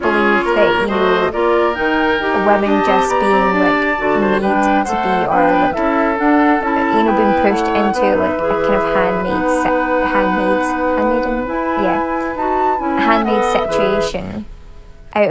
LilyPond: <<
  \new Staff \with { instrumentName = "flute" } { \time 4/4 \tempo 4 = 136 cis''2 dis''4 d''4 | g''2 a''4 ais''4 | a''2 g''4 fis''4 | g''4 e''4 fis''4 a''4 |
g''4 fis''4. e''4.~ | e''4 fis''2.~ | fis''2 gis''2 | a''4 gis''4 fis''8. e''4~ e''16 | }
  \new Staff \with { instrumentName = "oboe" } { \time 4/4 gis'4 ais'4 c''4 ais'4~ | ais'2 dis''4 d''4~ | d''4. c''8 b'4 c''4 | b'4 a'2. |
b'4 cis''4 b'2~ | b'1~ | b'1~ | b'4. e''8 dis''4 b'4 | }
  \new Staff \with { instrumentName = "clarinet" } { \time 4/4 f'2 fis'4 f'4 | dis'4 g'2.~ | g'4 fis'4 d'4 a'4 | d'4 e'4 d'4 e'4~ |
e'2 dis'4 gis'4~ | gis'4 dis'2.~ | dis'2 e'2 | fis'4 e'4 a'4 gis'4 | }
  \new Staff \with { instrumentName = "bassoon" } { \time 4/4 cis'4 ais4 a4 ais4 | dis4 dis'4 d'8 c'8 b8 c'8 | d'4 d4 g4 a4 | b4 cis'4 d'4 cis'4 |
b4 a4 b4 e4~ | e4 b2.~ | b2 e'2 | dis'4 cis'4 b4 e4 | }
>>